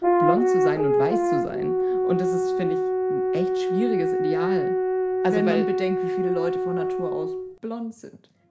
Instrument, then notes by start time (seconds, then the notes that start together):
horn
0.01 F4
0.37 F#4
0.76 G#4
1.09 F4
1.52 F#4